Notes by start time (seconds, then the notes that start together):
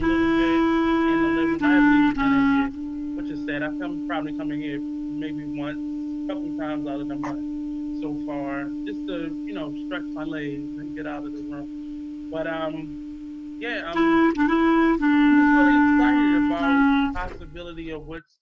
0.01 E4
1.59 D4
2.15 C#4
2.68 D4
13.93 E4
14.35 D4
14.48 E4
14.98 D4
16.59 C#4